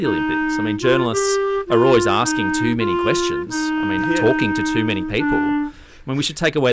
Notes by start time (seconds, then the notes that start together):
0.00 D#4
0.79 F4
1.10 G4
1.66 F4
2.20 D#4
2.77 F4
3.47 D#4
5.14 D4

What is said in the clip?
the Olympics. I mean, journalists are always asking too many questions. I mean, yeah. talking to too many people. I mean, we should take away